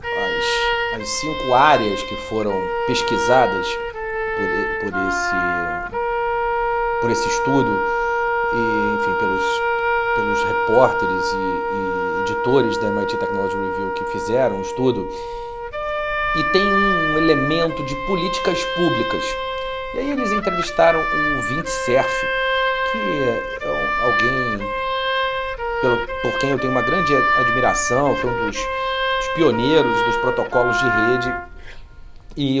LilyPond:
\new Staff \with { instrumentName = "oboe" } { \time 4/4 \tempo 4 = 61 ais'4 c''4. ais'4. | a'4 f'4 ais'2~ | ais'1~ | ais'1 |
d''2 c''2~ | c''8 d''16 e''16 d''4 c''2 | d''4 c''4 ais'8 c''8 d''4~ | d''8 c''16 ais'16 c''4 ais'4 f'4 | }